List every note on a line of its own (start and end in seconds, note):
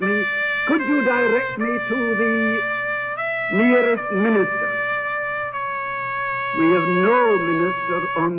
0.01 0.79 D5
0.79 1.58 C5
1.59 3.17 D5
3.17 3.95 E5
3.95 5.53 D5
5.53 8.29 C#5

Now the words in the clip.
me, could you direct me to the nearest minister? We have no minister on